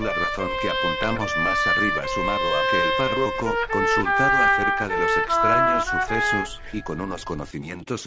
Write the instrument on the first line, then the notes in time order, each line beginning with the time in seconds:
oboe
0.00 D5
0.38 C5
1.20 D5
2.02 C5
3.44 A#4
3.69 A4
4.04 G4
4.89 A4
5.27 E4
5.85 F#4
6.08 G#4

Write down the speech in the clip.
la razón que apuntamos más arriba sumado a que el párroco, consultado acerca de los extraños sucesos, y con unos conocimientos